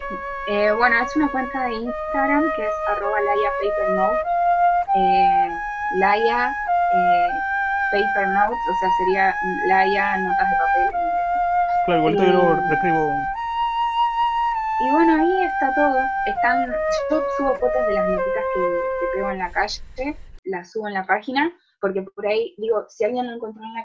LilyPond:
\new Staff \with { instrumentName = "flute" } { \time 4/4 \tempo 4 = 99 cis''2. dis''4~ | dis''4 cis''4 dis''4 f''4 | g''4 gis''2 f''4 | g''2 ais''4 gis''4~ |
gis''4 g''4 f''2 | g''2 ais''2 | a''4 g''2 f''8 dis''8 | cis''4 dis''4 c''2 | }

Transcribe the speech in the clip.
eh, bueno, es una cuenta de Instagram que es arroba Notes eh, Laia eh, Paper Notes, o sea, sería Laia Notas de papel en inglés. Claro, igual yo lo reescribo. Y bueno, ahí está todo. Están, yo subo fotos de las notitas que, que pego en la calle, las subo en la página, porque por ahí, digo, si alguien lo encontró en la